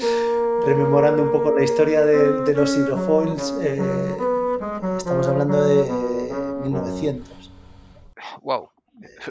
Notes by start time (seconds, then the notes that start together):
0.00 A#3
2.11 C4
2.52 C#4
2.94 F#3
3.35 C#3
3.77 F#3
4.17 B3
4.60 G#3
4.81 F#3
5.05 F3
5.47 F#3
5.86 B2
6.28 C#3
6.70 F#2